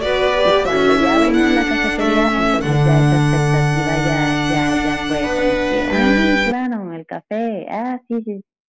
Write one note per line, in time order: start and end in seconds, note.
0.00 0.68 B3
0.00 0.34 F#4
0.00 0.68 B4
0.00 0.65 D5
0.35 0.67 G4
0.65 1.34 C#4
0.65 0.99 F#4
0.65 5.22 A4
0.65 1.30 E5
0.99 1.64 E4
1.33 1.99 D4
1.33 1.98 F#5
1.67 2.29 D4
1.99 2.63 A3
1.99 2.61 E5
2.29 2.62 C#4
2.61 4.59 D3
2.61 6.52 D4
2.61 5.87 F#5
4.60 5.23 D4
5.22 5.88 B3
5.22 6.52 B4
5.88 6.52 G3
5.88 6.52 G5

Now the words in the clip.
y cuando ya abrimos la cafetería, entonces ya esa expectativa ya, ya, ya fue como que, ah, claro, el café, ah, sí, sí.